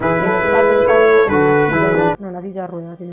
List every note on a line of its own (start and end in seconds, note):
0.00 0.20 E3
0.00 1.29 E4
0.00 0.23 G#4
0.00 0.87 B4
0.20 0.42 F#3
0.20 0.43 A4
0.42 0.85 G#3
0.42 1.07 B4
0.86 1.28 A3
0.86 1.28 C#5
1.07 1.72 A4
1.28 1.70 D3
1.28 1.72 F#4
1.28 2.15 B4
1.70 2.13 E3
1.70 1.93 E4
1.70 2.15 G#4
1.96 2.15 D4